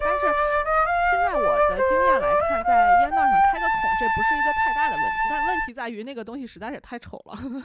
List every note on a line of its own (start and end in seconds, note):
0.00 0.64 D5
0.64 0.86 D#5
0.86 1.29 F5
1.32 1.76 D5
1.77 2.19 C5
2.19 2.40 D5
2.40 2.62 E5
2.63 3.07 F5
3.10 3.54 G5
3.54 5.69 A5